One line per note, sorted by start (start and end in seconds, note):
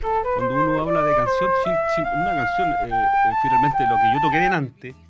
0.03 0.23 A4
0.23 0.39 B4
0.39 0.80 C5
0.85 1.25 D5
1.25 1.64 C5
1.64 2.04 E5
2.04 2.87 F5
2.90 3.30 G5
3.30 3.72 A5
3.73 4.13 G5
4.13 4.32 A5
4.32 4.53 G5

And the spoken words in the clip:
cuando uno habla de canción, sin, sin- una canción, eh, eh, finalmente lo que yo toqué delante,